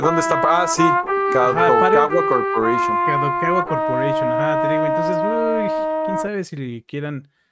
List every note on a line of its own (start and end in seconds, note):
0.03 0.77 E4
0.77 1.03 F4
1.07 1.56 G4
1.56 2.08 A4
2.09 2.61 G4
2.62 3.66 F4
3.67 6.28 D#4